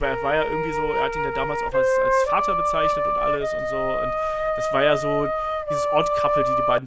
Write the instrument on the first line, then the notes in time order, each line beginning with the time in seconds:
flute
0.01 A#4
1.72 C5
2.25 D5
3.39 D#5
5.66 D5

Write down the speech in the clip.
war, war ja irgendwie so, er hat ihn ja damals auch als, als Vater bezeichnet und alles und so. Und das war ja so dieses Odd-Couple, die die beiden